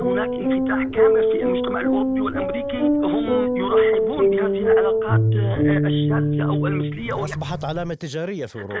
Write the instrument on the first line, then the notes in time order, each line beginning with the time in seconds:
tuba
0.00 B3
0.43 C4
0.95 A3
1.41 B3
1.83 C4
2.34 C#4
2.78 D4
3.27 B3
3.69 A3
4.17 G3
4.63 A3
5.09 A2
5.55 D3